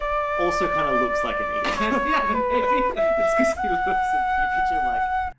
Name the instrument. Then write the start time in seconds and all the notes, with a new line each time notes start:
flute
0.00 D5
1.75 C#5
2.33 B4
2.95 E5
3.56 F#5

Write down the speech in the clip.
Also, kind of looks like an eagle. yeah, maybe it's because he looks a bit. you picture like